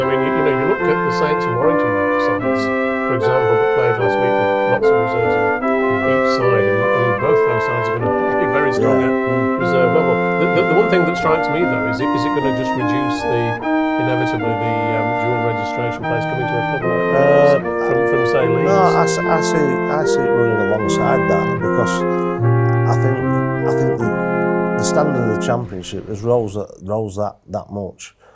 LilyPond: <<
  \new Staff \with { instrumentName = "trumpet" } { \time 4/4 \tempo 4 = 75 c''2 d''4 e''4 | fis''4 g''4 f''4 e''4 | d''4 c''4 d''4 e''4 | f''2. ais''4 |
gis''4 g''4 f''2 | g''4 dis''4 d''4 c''4~ | c''4 ais'4 c''4 ais'8 gis'8 | g'2 f'2 | }
  \new Staff \with { instrumentName = "horn" } { \time 4/4 g'4 a'4 b'4 c''4~ | c''4 b'4 a'4 g'8 c''8 | b'4 a'4 g'2 | a'2 ais'2~ |
ais'1~ | ais'4 a'4 f'4 g'4 | f'2 g'4 f'4~ | f'4 e'4 c'2 | }
  \new Staff \with { instrumentName = "trombone" } { \time 4/4 e'4 f'2 g'4 | a'4 d'4 c'8 d'8 e'16 f'16 g'8~ | g'8 f'8 e'4 d'4 c'4~ | c'2 d'8 dis'8 f'8 dis'8 |
f'8 d'8 dis'4 d'2 | dis'8 d'8 c'4 ais2 | a4 ais4 g4 c'4 | cis'4 c'8 ais8 gis2 | }
  \new Staff \with { instrumentName = "tuba" } { \time 4/4 c'4 f4 d'4 c'4 | a4 g4 a8 b8 c'4 | g4 a4 b4 c'4 | f2 ais8 c'8 d'8 c'8 |
d'8 ais8 dis'4 ais2 | dis4 f4 ais4 e4 | f4 g4 e4 f4 | ais,4 c4 f2 | }
>>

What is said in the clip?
I mean, you, you know, you look at the Saints and Warrington sides, mm-hmm. for example, that played last week with lots of reserves in mm-hmm. each side, and, and both those sides are going to be very strong Yeah. at mm. reserve level. The, the, the one thing that strikes me, though, is it, is it going to just reduce the inevitably the um, dual registration players coming to a club like uh, yours uh, from, from, say, Leeds? No, I, I, see, I see it running alongside that mm. because I think, I think the, the standard of the championship is rose that, rose that, that much